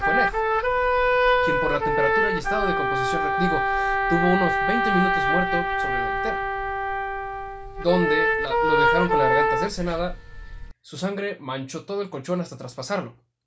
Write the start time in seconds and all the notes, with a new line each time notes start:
0.00 G4
0.32 A4
0.62 B4
1.80 A4
2.44 G4
7.87 A4
8.49 A#4
9.09 A4